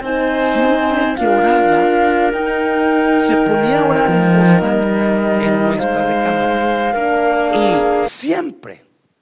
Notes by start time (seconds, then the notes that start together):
0.00 C4 D#4 C5 G#5
1.15 D4 F4 A#4 F5
2.32 D#4 G5
3.46 D#3
4.07 F3
4.62 G3 D#5
5.77 G#3 C5 F5
6.93 A#3 D4 A#4
7.50 G#4